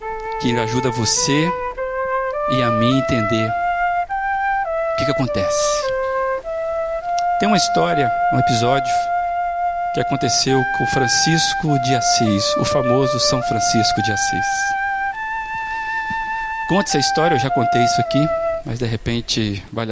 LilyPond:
\new Staff \with { instrumentName = "flute" } { \time 4/4 \tempo 4 = 103 a'2 b'4 c''4 | d''4 e''4 f''4 g''4 | e''4 d''4 c''4 e''4 | f''1~ |
f''2 g''2 | f''4 d''2 f''4 | g''2 a''2~ | a''4 g''4 f''4 e''4 | }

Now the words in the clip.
que ajuda você e a mim entender o que, que acontece. Tem uma história, um episódio que aconteceu com Francisco de Assis, o famoso São Francisco de Assis. Conta essa história, eu já contei isso aqui, mas de repente vale